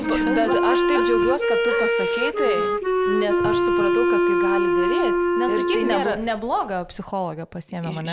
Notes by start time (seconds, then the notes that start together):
0.00 D#4
0.45 F4
1.38 A#4
2.33 G#4
2.81 F#4
3.26 F4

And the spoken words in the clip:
Bet aš taip džiaugiuosi, kad tu pasakei tai, mm. nes aš supratau, kad tai gali dėrėti. Nes sakyk, tai nėra... neblogą psichologą pasiemė mane.